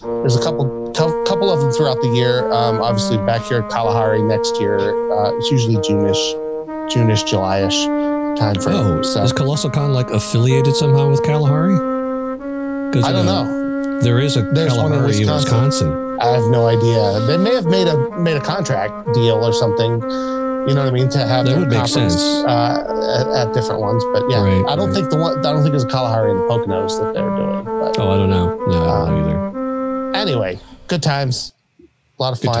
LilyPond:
\new Staff \with { instrumentName = "bassoon" } { \time 4/4 \tempo 4 = 63 ais,4 ais4. a8 g8 gis8 | ais2 dis4 dis'4 | d'4 c'4 gis4 ais4 | c'4 cis'2. |
c'4 ais4 c'8 ais8 gis4 | ais4 c'4 cis'4 d'4 | a4 b4 c'4. ais8 | a8 g8 a4 b8 g8 c'4 | }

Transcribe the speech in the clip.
There's a couple cou- couple of them throughout the year. Um, obviously, back here at Kalahari next year, uh, it's usually Juneish, Juneish, June-ish, July-ish time frame. Oh, so is Colossal Con like affiliated somehow with Kalahari? Because I don't know. There is a There's one in Kalahari in Wisconsin. Wisconsin. I have no idea. They may have made a made a contract deal or something. You know what I mean? To have That their would make conference, sense. uh, at, at different ones, but yeah, Right, I don't right. think the one. I don't think it was a Kalahari and the Poconos that they're doing. But Oh, I don't know. No, I don't Um, know either. anyway, good times, a lot of Good fun.